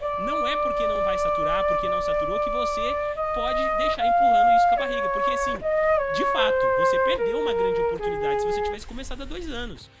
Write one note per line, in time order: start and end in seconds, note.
0.00 3.15 D5
3.15 3.95 D#5
3.97 4.77 F5
4.77 5.57 C#5
5.61 5.98 D#5
5.98 6.37 C#5
6.37 7.17 C5
7.17 7.97 A#4
7.99 8.79 G#4